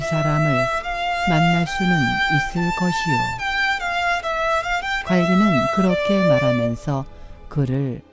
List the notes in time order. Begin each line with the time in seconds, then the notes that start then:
0.00 E5
0.83 F5
1.66 G5
2.55 A5
3.38 G5
3.80 F5
4.22 E5
4.62 F5
4.82 G5
5.06 E5
5.88 D5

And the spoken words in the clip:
사람을 만날 수는 있을 것이요. 관리는 그렇게 말하면서 그를